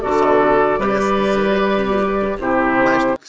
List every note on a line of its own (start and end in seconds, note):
0.00 0.78 D3
0.00 0.80 F#4
0.00 0.79 A4
0.00 2.37 D5
0.78 2.36 G3
0.78 2.38 G4
0.78 2.37 B4
2.39 3.16 C3
2.39 3.16 E4
2.39 3.16 G4
2.39 3.16 C5